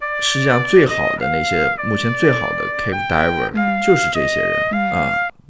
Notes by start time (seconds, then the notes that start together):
0.00 D5
0.88 D#5
1.20 F5
1.77 D5
2.91 G5
3.56 F5
4.14 D#5
4.72 F5